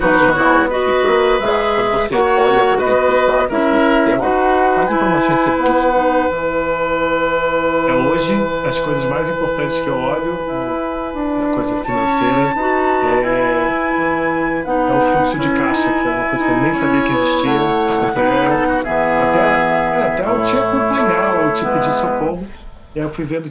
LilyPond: <<
  \new Staff \with { instrumentName = "flute" } { \time 4/4 \tempo 4 = 86 b'8 cis''8 dis''4 e''4 fis''4 | dis''4 e''4 fis''4 gis''4 | fis''4 gis''2.~ | gis''1~ |
gis''4 a''2 gis''4~ | gis''4 fis''4 gis''2~ | gis''4 fis''2 e''4~ | e''4 cis''2 b'4 | }
  \new Staff \with { instrumentName = "oboe" } { \time 4/4 fis'4 b'2 cis''4 | b'4 ais'4 b'2~ | b'1~ | b'1~ |
b'4 cis''4 b'2~ | b'1 | cis''2 b'8 a'16 fis'16 gis'4~ | gis'4 e'2. | }
  \new Staff \with { instrumentName = "clarinet" } { \time 4/4 dis'8 e'8 fis'4 gis'4 fis'4~ | fis'4 e'4 fis'4 e'4~ | e'8 dis'8 e'2.~ | e'1~ |
e'2 fis'4 e'4~ | e'4 dis'4 e'2~ | e'2 dis'4 b4~ | b4 a2 b4 | }
  \new Staff \with { instrumentName = "bassoon" } { \time 4/4 b4. ais8 gis4 ais4 | b4 cis'4 dis'4 e'4 | b4 e2.~ | e2. e'4 |
d'4 cis'4 dis'4 e'4 | e4 b4 cis'8 dis'8 e'8 dis'8 | cis'8 b8 a4 b4 e4~ | e4 a,4 a4 gis4 | }
>>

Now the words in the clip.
é o seu racional, Vitor? Para quando você olha, por exemplo, os dados do sistema, quais informações você busca? É hoje as coisas mais importantes que eu olho no, na coisa financeira é é o fluxo de caixa, que era uma coisa que eu nem sabia que existia até até é, até eu te acompanhar ou te pedir socorro. E aí eu fui vendo